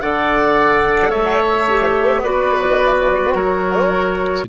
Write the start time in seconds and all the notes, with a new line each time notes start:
0.00 D3 A4 D5 F#5
1.09 A3 C#5 E5
1.68 G4
2.22 B3 F#4 B4 D5
3.34 F#3 A#4 C#5